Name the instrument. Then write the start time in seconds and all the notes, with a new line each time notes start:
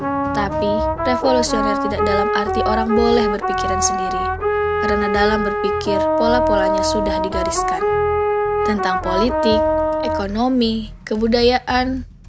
trombone
0.00 C#4
0.48 D#4
0.96 E4
1.25 D#4
1.47 C#4
1.97 G#4
2.46 F#4
2.88 G#4
3.41 F#4
4.40 G#4
5.85 D#4
7.31 E4
7.55 F#4
7.78 G#4
8.78 F#4
9.02 E4
9.28 D#4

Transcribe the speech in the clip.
Tapi, revolusioner tidak dalam arti orang boleh berpikiran sendiri, karena dalam berpikir pola-polanya sudah digariskan. Tentang politik, ekonomi, kebudayaan,